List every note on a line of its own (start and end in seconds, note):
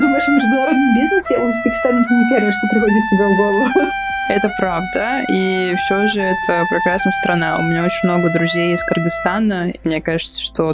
0.00 0.39 F5
0.39 1.21 G5
1.24 2.06 E5
2.06 2.87 F#5
2.87 3.69 A5
3.69 4.48 G5
4.48 5.72 F#5
5.72 6.13 G5
6.18 6.98 A5
6.98 7.39 G5
7.39 7.80 F#5
7.80 9.44 E5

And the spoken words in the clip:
думаешь о международном бизнесе, Узбекистан— это не первое, что приходит тебе в голову. Это правда, и все же это прекрасная страна. У меня очень много друзей из Кыргызстана. Мне кажется, что